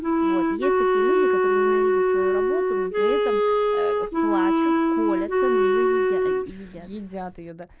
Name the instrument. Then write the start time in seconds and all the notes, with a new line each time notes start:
clarinet
0.00 E4
0.58 F#4
2.90 G#4
4.11 E4
5.27 F#4